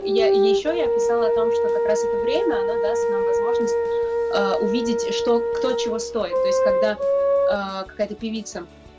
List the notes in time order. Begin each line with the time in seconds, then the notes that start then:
0.00 G4
0.65 A#4
6.29 C5
6.96 C#5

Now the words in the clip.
Я, еще я писала о том, что как раз это время, оно даст нам возможность э, увидеть, что, кто чего стоит. То есть, когда э, какая-то певица